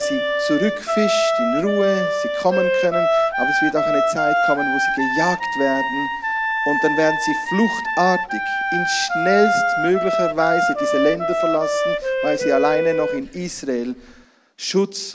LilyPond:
\new Staff \with { instrumentName = "clarinet" } { \time 4/4 \tempo 4 = 145 d''2 e''2 | d''2 c''4 e''4 | g''4 e''4 f''4 g''4 | a''4 ais''2 a''4~ |
a''2 ais''4 a''4 | g''2 f''2 | e''4 f''4 d''4 e''4 | d''4 c''4 b'2 | }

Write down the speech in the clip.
sie zurückfischt, in Ruhe, sie kommen können. Aber es wird auch eine Zeit kommen, wo sie gejagt werden und dann werden sie fluchtartig in schnellstmöglicher Weise diese Länder verlassen, weil sie alleine noch in Israel Schutz